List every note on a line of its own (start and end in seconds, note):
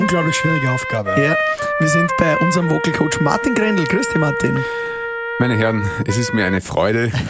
0.00 1.03 C5
1.05 1.57 D#5
1.58 2.08 D5
2.08 2.60 C5
2.61 6.07 A#4
6.07 6.58 B4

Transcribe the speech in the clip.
Unglaublich schwierige Aufgabe. Ja, wir sind bei unserem Vocal Coach Martin Grendel. Grüß dich, Martin. Meine Herren, es ist mir eine Freude,